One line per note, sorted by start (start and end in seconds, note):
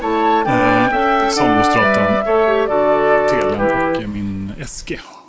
0.00 0.45 A3
0.00 0.44 E4
0.00 0.45 C#5
0.00 0.44 A5
0.44 0.90 B3
0.44 0.88 D4
0.44 0.90 D5
0.44 1.33 G5
0.90 1.35 C#4
0.90 1.77 A4
0.90 1.35 E5
1.34 1.79 D4
1.34 2.24 D5
1.34 1.78 F#5
1.77 2.24 G3
1.77 2.21 B4
1.77 2.66 E5
2.25 2.68 A3
2.25 2.47 A4
2.25 2.68 C#5
2.47 2.68 G4
2.66 3.57 D3
2.66 3.57 F#4
2.66 3.57 A4
2.66 3.55 D5
3.56 4.02 E3
3.56 4.01 E4
3.56 4.02 G4
3.56 4.01 B4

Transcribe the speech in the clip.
Eh, Sonmostratan, Telen och min SG.